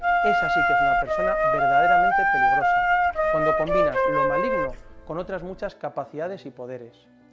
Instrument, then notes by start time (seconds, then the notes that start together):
flute
0.00 F5
1.06 D#5
1.58 F5
2.10 G5
2.61 F5
3.14 D#5
3.67 D5
3.93 C5